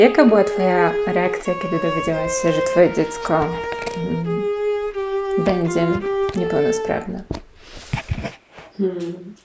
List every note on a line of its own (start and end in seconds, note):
0.00 1.41 G#4
1.44 2.12 C#5
2.12 2.82 C5
2.83 4.24 A#4
4.24 4.94 G#4
4.94 5.64 G4
5.66 6.00 F4
6.00 6.35 G4
6.35 7.06 A4